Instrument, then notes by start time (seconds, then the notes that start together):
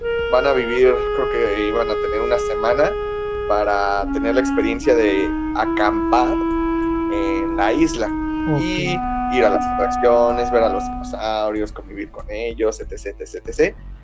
clarinet
0.00 A#4
0.81 G#4
4.01 C#4
4.80 D#4
5.60 E4
8.00 D#4
8.81 B3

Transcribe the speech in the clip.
van a vivir, creo que iban a tener una semana para tener la experiencia de acampar en la isla Ok. y ir a las atracciones, ver a los dinosaurios, convivir con ellos, etc, etc, etc.